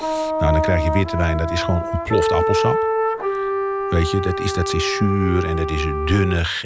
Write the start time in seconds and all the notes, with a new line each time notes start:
0.00 D#4
1.05 E4
2.09 A4
3.21 G4